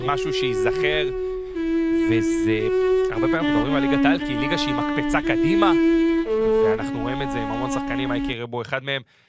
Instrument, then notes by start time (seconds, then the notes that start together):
viola
0.00 F#4
1.54 E4
2.59 F#4
3.15 E4
3.39 D4
3.65 C#4
4.19 D4
5.23 E4
6.26 A3
6.79 C#4